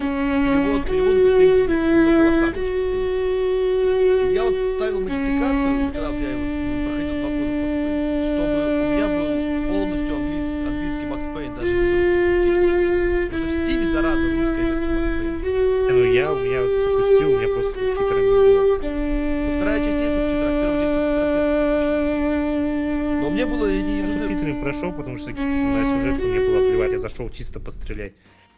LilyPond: \new Staff \with { instrumentName = "viola" } { \time 4/4 \tempo 4 = 71 cis'4 fis'4 e'4 fis'4~ | fis'2 cis'4 d'4~ | d'1~ | d'4.~ d'16 f'2 e'16~ |
e'2~ e'16 fis'4 g'8.~ | g'4 fis'16 g'4 d'4.~ d'16~ | d'1~ | d'2 cis'4 fis'4 | }